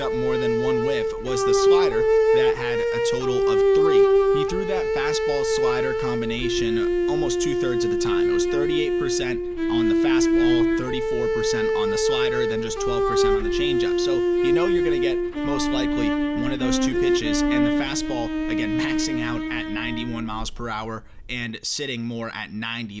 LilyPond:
\new Staff \with { instrumentName = "viola" } { \time 4/4 \tempo 4 = 94 a'2 g'4 a'4 | ais'4 g'2 a'4~ | a'2 f'2~ | f'2. e'4~ |
e'4 a'2. | g'4 f'2. | d'2 c'8 f'8 d'4 | dis'1 | }